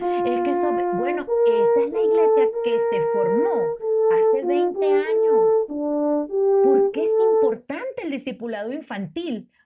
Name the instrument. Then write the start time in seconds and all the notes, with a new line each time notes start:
horn
0.00 F4
1.27 A#4
1.92 A4
2.53 A#4
3.80 A4
4.42 F4
4.74 G4
5.04 A4
5.68 D4
6.29 G4
6.93 A4